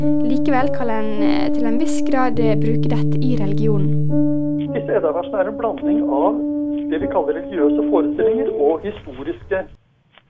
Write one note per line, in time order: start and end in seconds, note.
0.00 0.58 D4
0.60 1.16 C#4
1.16 2.32 D4
2.34 4.09 D3
4.09 4.65 D4
4.65 5.81 C#4
5.81 6.97 D4
7.00 7.56 C#4
7.56 8.14 D4
8.17 8.75 A3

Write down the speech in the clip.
Likevel kan en eh, til en viss grad eh, bruke dette i religionen. Disse eddaversene er en blanding av det vi kaller religiøse forestillinger og historiske